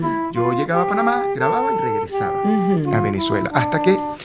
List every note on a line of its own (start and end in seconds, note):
0.01 0.32 E4
0.32 0.67 F4
0.72 1.37 G4
1.37 2.07 A4
2.09 2.78 G4
2.81 3.14 F4
3.14 3.49 E4
3.49 4.18 D4